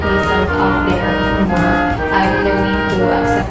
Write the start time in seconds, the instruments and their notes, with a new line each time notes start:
0.00 bassoon D#4, clarinet G4, oboe A#4, flute D#5
0.24 clarinet G#4
0.47 bassoon A#3, clarinet D4, oboe F4, flute A#4
0.76 bassoon G#3
0.95 bassoon G3, clarinet D#4, oboe A#4, flute D#5
1.48 bassoon F3, clarinet D4, oboe G#4, flute F5
1.96 bassoon D#3, clarinet D#4, oboe G4, flute G5
2.21 bassoon F3, oboe G#4
2.44 bassoon G3, oboe A#4
2.71 bassoon G#3
2.95 bassoon A#3, clarinet D4, flute F5
3.19 oboe G#4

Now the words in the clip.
myself out there more. I'm learning to accept